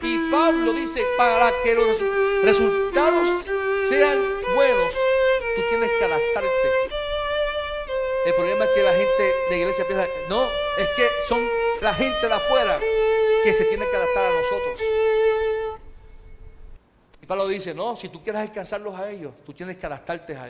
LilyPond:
\new Staff \with { instrumentName = "violin" } { \time 4/4 \tempo 4 = 122 e'2 b'4. a'8 | g'2 f'4 g'4~ | g'4 b'4 c''4 ais'4~ | ais'4 c''4 d''2 |
c''1~ | c''4 d''2 ais'4 | dis''4 d''4 a'2 | b'2 a'2 | }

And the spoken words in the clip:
Y Pablo dice, para que los resultados sean buenos, tú tienes que adaptarte. El problema es que la gente, la iglesia piensa, no, es que son la gente de afuera que se tiene que adaptar a nosotros. Y Pablo dice, no, si tú quieres alcanzarlos a ellos, tú tienes que adaptarte a